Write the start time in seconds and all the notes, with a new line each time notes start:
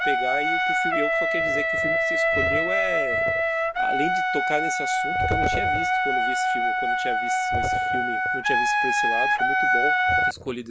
0.00 F#5
0.91 E5
3.75 F#5
8.43 G#5
9.38 F#5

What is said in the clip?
pegar e o perfil. Eu só quero dizer que o filme que você escolheu é. Além de tocar nesse assunto que eu não tinha visto quando vi esse filme, quando eu tinha visto esse filme, não tinha visto por esse lado, foi muito bom ter escolhido